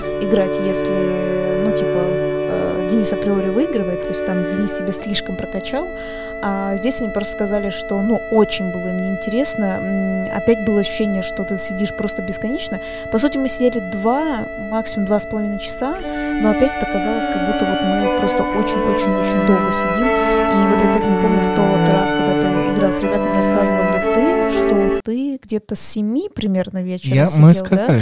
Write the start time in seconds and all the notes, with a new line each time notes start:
0.00 D3 F#4 A4 D5
4.03 D4
4.98 A3 C#4 E5
16.00 D4 F#5
17.02 C#4
17.99 B3 B4
18.55 A3
19.00 G3 E5
19.99 A3 C#4 A4
20.50 G3
20.99 F#3 D4 F#5
21.54 E3
22.03 D3
22.52 B4
22.76 C#5
23.00 G3 B4 E5
24.01 A3 C#4 A4
24.51 G4